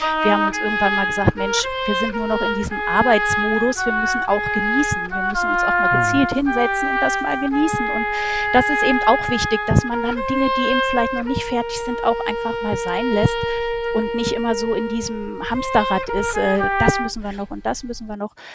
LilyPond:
\new Staff \with { instrumentName = "oboe" } { \time 4/4 \tempo 4 = 112 dis'4 gis'4. ais'8 c''4 | ais'4 gis'2 fis'4 | gis'4. fis'8 f'2 | g'2 gis'2~ |
gis'2~ gis'8 ais'8 c''4~ | c''4 ais'2.~ | ais'1~ | ais'4 c''4 ais'8 gis'8 g'4 | }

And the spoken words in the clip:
wir haben uns irgendwann mal gesagt, Mensch, wir sind nur noch in diesem Arbeitsmodus, wir müssen auch genießen. Wir müssen uns auch mal mhm. gezielt hinsetzen und das mal genießen. Und das ist eben auch wichtig, dass man dann Dinge, die eben vielleicht noch nicht fertig sind, auch einfach mal sein lässt und nicht immer so in diesem Hamsterrad ist, äh, das müssen wir noch und das müssen wir noch,